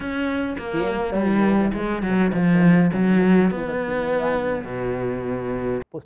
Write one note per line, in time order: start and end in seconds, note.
0.00 0.56 C#4
0.58 1.14 A#3
1.14 1.72 G3
1.73 2.02 G#3
2.02 2.31 F#3
2.32 2.90 F3
2.93 3.50 F#3
3.50 4.64 B3
4.64 5.81 B2